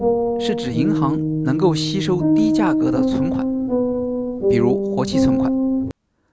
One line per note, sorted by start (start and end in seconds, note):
0.00 0.71 A#3
0.71 2.19 D#3
2.19 2.93 D#4
2.94 3.68 C4
3.68 4.41 B3
4.41 5.12 G3
5.12 5.86 C4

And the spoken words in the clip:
是指银行能够吸收低价格的存款。比如活期存款。